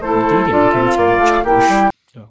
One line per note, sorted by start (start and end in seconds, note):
0.00 0.47 A3
0.00 0.49 E4
0.00 0.97 A4
0.00 0.48 C5
0.49 0.73 D4
0.49 1.44 F4
0.49 0.71 D5
0.71 0.96 C4
0.71 0.82 E5
0.86 1.45 F5
0.96 1.18 A#3
0.96 1.43 D5
1.18 1.42 A3
1.43 1.67 A#3
1.43 1.90 E4
1.43 1.90 G4
1.43 1.90 G5
1.68 1.90 G3